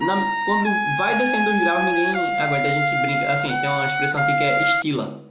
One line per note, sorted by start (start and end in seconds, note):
0.00 0.64 A#5
0.64 2.14 G#5
2.14 3.47 F5
3.48 4.14 F#5
4.16 4.82 F5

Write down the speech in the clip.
Na, quando vai descendo os graus, ninguém aguenta. A gente brinca. Assim, tem uma expressão aqui que é estila.